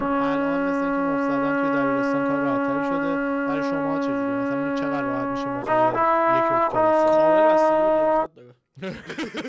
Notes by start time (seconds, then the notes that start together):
0.00 C#4
5.67 D#4
5.93 E4
6.74 D#4